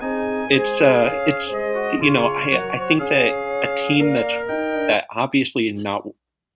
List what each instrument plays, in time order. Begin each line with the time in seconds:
0.00 tuba C4, trombone D#4, horn G#4, trumpet G#5
0.48 tuba G#3, trombone G#4, horn C5
0.98 tuba C#4, horn C#5, trumpet F5
1.46 tuba G#3, horn C5, trumpet D#5
1.74 trombone F#4
1.99 tuba C#3, trombone F4, horn G#4, trumpet C#5
2.50 tuba F#3, trombone F#4, horn A#4
2.77 horn C5
2.96 tuba C#4, trombone G#4, horn C#5, trumpet F5
3.96 tuba A#3, trombone A#4, horn D5
4.45 tuba D#4, horn D#5, trumpet G5
4.73 tuba D4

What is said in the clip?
it's uh, it's you know I I think that a team that's that obviously is not